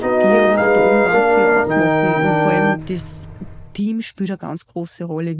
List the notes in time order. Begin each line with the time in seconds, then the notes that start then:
0.00 B3 D#4 F#4 D#5
0.29 A#3
0.56 G#3 B4 F5
1.09 A#3 D4 A#4
1.66 D#3 D#4 G5
2.23 D4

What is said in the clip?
die aber da oben ganz viel ausmachen und vor allem das Team spielt eine ganz große Rolle.